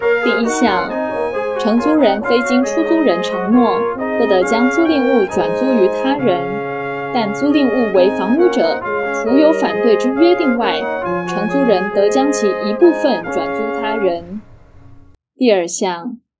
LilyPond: <<
  \new Staff \with { instrumentName = "trumpet" } { \time 4/4 \tempo 4 = 136 f''4 fis''4 gis''2~ | gis''8 fis''8 f''4 dis''2 | cis''4 dis''4 f''4 g''4 | gis''2 f''2~ |
f''4 dis''4 gis''4 fis''4 | f''4 dis''2 f''4 | fis''4 gis''2 dis''4~ | dis''4 gis''4 f''2 | }
  \new Staff \with { instrumentName = "horn" } { \time 4/4 cis''8 c''8 ais'4 dis''8 cis''8 c''4 | cis''8 dis''8 cis''2 c''4 | ais'4 gis'2 ais'4 | c''2 gis'2~ |
gis'2. ais'8 c''8 | cis''2 c''4 cis''8 c''8 | cis''4. c''8 cis''4 c''4~ | c''2 gis'2 | }
  \new Staff \with { instrumentName = "trombone" } { \time 4/4 ais'8 gis'8 fis'8 f'8 dis'4 gis'8 fis'8 | f'8 dis'8 f'8 fis'8 gis'8 dis'8 gis'8 fis'8 | f'4 dis'4 cis'2 | dis'2 cis'2~ |
cis'2 dis'4 cis'8 dis'8 | f'8 cis'8 ais'4 gis'2 | cis'8 dis'8 f'8 fis'8 gis'2~ | gis'4 dis'4 cis'2 | }
  \new Staff \with { instrumentName = "tuba" } { \time 4/4 ais4 dis'8 cis'8 c'8 ais8 gis4 | ais8 c'8 cis'4 gis2 | ais4 c'4 cis'4 ais4 | gis2 cis2~ |
cis4 cis'4 c'4 ais4 | gis4 g4 gis4 cis'4 | ais4 f4. fis8 gis4~ | gis2 cis'2 | }
>>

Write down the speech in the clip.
第一项。承租人非经出租人承诺，不得将租赁物转租于他人；但租赁物为房屋者，除有反对之约定外，承租人得将其一部分转租他人。第二项，